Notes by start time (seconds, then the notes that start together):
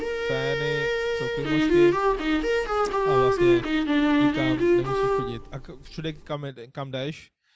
0.00 A#4
1.45 D#4
1.69 F4
1.92 G4
2.19 D#4
2.43 A#4
2.66 G#4
2.92 G4
3.37 F4
3.64 D#4
3.86 D4
4.33 D#4
4.59 F4
4.85 G4